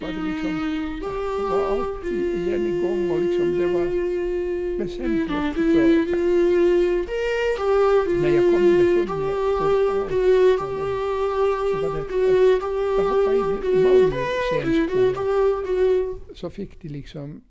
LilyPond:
\new Staff \with { instrumentName = "viola" } { \time 4/4 \tempo 4 = 119 dis'2 g'2 | f'1~ | f'2 e'8 d'8 e'4 | f'2 ais'4 g'4 |
f'2 g'2 | fis'4 g'2. | fis'4 g'2 fis'4 | b'4 e'8 fis'8 g'4 fis'4 | }